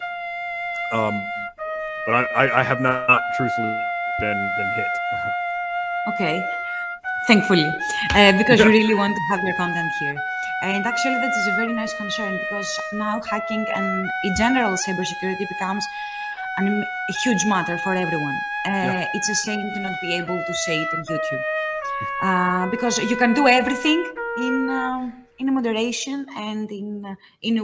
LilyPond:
\new Staff \with { instrumentName = "trumpet" } { \time 4/4 \tempo 4 = 77 f''2 dis''2 | f''1~ | f''4 fis''4 gis''4 ais''4 | gis''4 fis''4 f''4 dis''4~ |
dis''4 e''4 fis''4 gis''4~ | gis''4 fis''4 gis''2~ | gis''4 fis''4 e''4 dis''4 | cis''4 b'2 ais'4 | }